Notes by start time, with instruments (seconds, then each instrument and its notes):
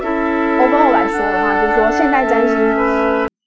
0.00 bassoon C#4, clarinet E4, oboe A4, flute E5
1.11 clarinet D4, bassoon D4, flute F#5
2.19 bassoon A3, clarinet C#4, flute E5
2.76 oboe B4